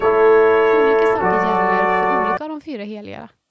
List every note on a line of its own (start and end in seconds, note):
0.00 1.17 A3
0.00 1.20 E4
0.00 2.37 A4
0.00 1.19 C#5
1.20 2.37 F#3
1.20 2.37 F#4
1.20 2.37 D5